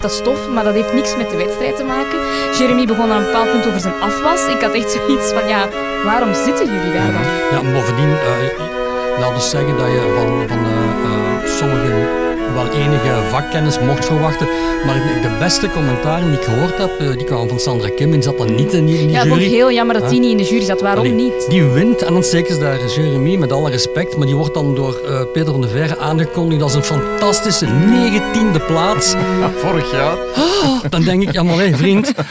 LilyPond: <<
  \new Staff \with { instrumentName = "violin" } { \time 4/4 \tempo 4 = 63 dis''2 e''4 fis''4 | e''4 dis''4 e''4 fis''4 | cis''4 dis''4 b'4 e''4~ | e''4 fis''2 gis''4~ |
gis''4 fis''4 dis''2~ | dis''1~ | dis''1 | e''4 fis''4 e''4 dis''4 | }
  \new Staff \with { instrumentName = "violin" } { \time 4/4 c''2 cis''4 dis''4 | cis''4 c''4 cis''8 b'8 ais'8 b'8 | ais'4 b'4 fis'4 e'8 fis'8 | gis'4 cis''4 b'2 |
cis''2 b'2~ | b'1~ | b'1~ | b'4 ais'8 b'8 cis''8 ais'8 b'4 | }
  \new Staff \with { instrumentName = "viola" } { \time 4/4 gis'2. a'4 | gis'2. fis'4~ | fis'2 dis'8 cis'8 b4 | e'2 dis'4 e'4~ |
e'4 fis'2.~ | fis'1~ | fis'1 | gis'4 cis'4 fis'2 | }
  \new Staff \with { instrumentName = "cello" } { \time 4/4 gis2 cis'4 c'4 | cis'4 gis4 cis'4 dis'8 e'8 | fis'4 b4 a4 gis4 | cis'8 b8 a4 b4 e'8 dis'8 |
cis'8 b8 ais4 b2~ | b1~ | b2. ais4 | gis4 fis8 gis8 ais8 fis8 b4 | }
>>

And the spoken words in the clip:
Dat is tof, maar dat heeft niks met de wedstrijd te maken. Jeremy begon aan een bepaald punt over zijn afwas. Ik had echt zoiets van, ja, waarom zitten jullie daar dan? Ja, bovendien, eh, laten we zeggen dat je van, van sommigen wel enige vakkennis mocht verwachten. Maar de beste commentaren die ik gehoord heb, eh, die kwamen van Sandra Kim. En die zat dan niet in die, in die Ja, jury. vond ik heel jammer dat Huh? die niet in de jury zat. Waarom Allee, niet? Die wint en dan steken ze daar Jeremy, met alle respect, maar die wordt dan door eh, Peter van de Verre aangekondigd als een fantastische negentiende plaats. Vorig jaar. Dan denk ik, ja maar hé, vriend,